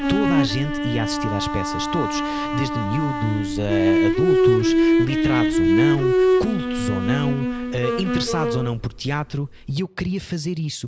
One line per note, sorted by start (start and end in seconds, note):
0.00 0.46 C#4
0.48 3.68 D4
3.69 4.14 E4
4.14 4.60 F#4
4.61 5.07 E4
5.08 5.52 D#4
5.52 5.98 E4
5.98 6.43 F#4
6.43 7.80 B3
7.81 8.04 A#3
8.04 8.27 B3
8.27 8.72 A#3